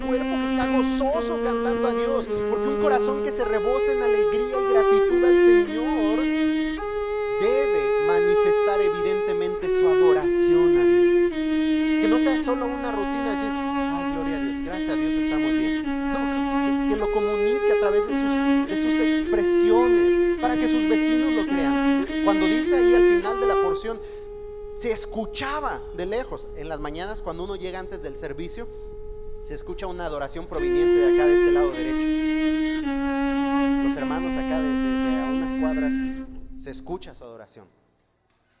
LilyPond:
\new Staff \with { instrumentName = "viola" } { \time 4/4 \tempo 4 = 53 c'4 ais4 gis4 gis'4 | g'8 f'8 dis'4 gis'2~ | gis'8 fis'8 f'4 dis'4 cis'4~ | cis'4 dis'4 cis'4 gis'4 |
cis'8 dis'8 f'4 dis'4 cis'8 dis'8 | f'8 g'8 gis'2.~ | gis'2. f'4 | dis'4 cis'4 c'2 | }